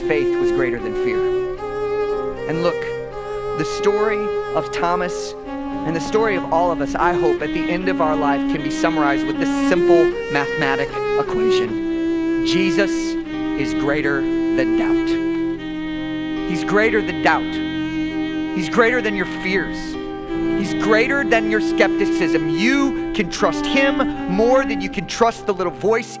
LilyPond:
\new Staff \with { instrumentName = "viola" } { \time 4/4 \tempo 4 = 77 f'4 fis'4 gis'4 ais'4 | gis'2. cis'4~ | cis'4 f'8 dis'8 cis'4 dis'4 | cis'8 f'8 ais'4 gis'8 fis'8 e'4~ |
e'4 dis'4 e'2 | dis'1~ | dis'2 e'8 dis'8 e'4~ | e'2 d'4 cis'4 | }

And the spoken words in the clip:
faith was greater than fear. And look, the story of Thomas and the story of all of us, I hope, at the end of our life can be summarized with this simple mathematic equation Jesus is greater than doubt. He's greater than doubt. He's greater than your fears. He's greater than your skepticism. You can trust Him more than you can trust the little voice